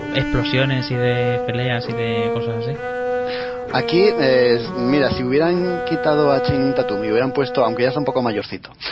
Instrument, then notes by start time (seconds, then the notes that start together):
double bass
0.00 D4
0.91 B3
1.88 A#3
2.76 B3
3.71 A#3
4.65 F#3
5.59 B3